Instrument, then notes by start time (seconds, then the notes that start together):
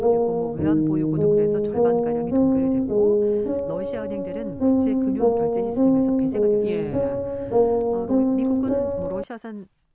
tuba
0.00 A#3
0.58 D#3
1.16 G#3
1.74 A#3
2.30 C4
2.88 G#3
3.45 C#4
4.60 C4
5.19 A#3
5.76 C4
6.32 G#3
6.92 C#4
7.51 A#3
8.08 C4
8.67 C#4